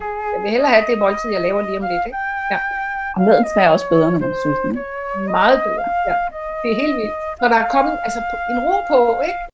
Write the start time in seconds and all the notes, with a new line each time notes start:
0.00 G#4
0.55 D#5
1.81 F5
2.11 G5
3.17 F5
3.43 D#5
3.66 C#5
4.20 C5
4.74 C#5
5.27 D#5
5.77 F5
6.30 D#5
7.38 F5